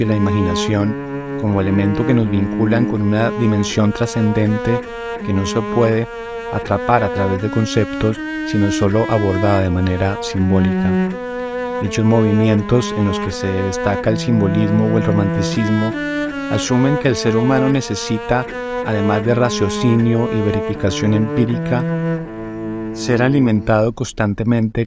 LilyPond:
\new Staff \with { instrumentName = "cello" } { \time 4/4 \tempo 4 = 81 gis4 cis4 dis4 gis,4 | gis4 ais4 b8 ais8 gis4 | ais4 b4 cis'4 dis'4 | e'4 ais4 fis4 b4 |
a4 gis4 b4 e4~ | e4 e'8 d'8 cis'8 b8 a4 | ais4 b8 a8 gis4 a4 | d4 e4 a,2 | }